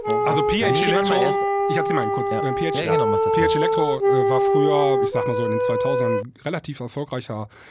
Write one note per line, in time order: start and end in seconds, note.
0.00 0.57 G#4
0.57 2.84 G4
2.85 3.97 A4
3.97 5.10 G4
5.11 6.23 B4